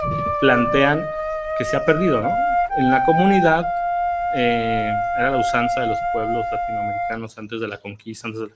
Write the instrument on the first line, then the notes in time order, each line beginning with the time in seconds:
flute
0.00 D5
0.90 D#5
2.22 F5
2.69 G5
3.61 F5